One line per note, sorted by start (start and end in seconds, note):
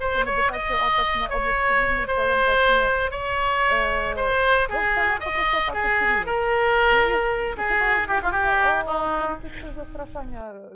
0.00 0.25 C5
0.25 0.51 C#5
0.52 1.29 D#5
1.29 2.07 C#5
2.07 3.11 C5
3.11 4.15 C#5
4.16 4.68 C5
4.69 5.20 G#4
5.20 5.72 D#5
5.73 6.25 G#4
6.26 7.56 A#4
7.57 8.08 G#4
8.08 8.21 G4
8.22 8.31 F4
8.31 8.83 G4
8.86 9.38 D#4